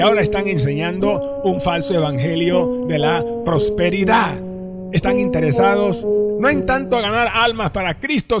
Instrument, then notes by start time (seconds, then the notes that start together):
tuba
0.00 G#3
1.02 C#4
2.51 B3
2.99 A#3
3.54 G#3
4.00 F#3
5.04 B3
5.53 A#3
6.01 G#3
6.51 F#3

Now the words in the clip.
ahora están enseñando un falso evangelio de la prosperidad. Están interesados no en tanto ganar almas para Cristo,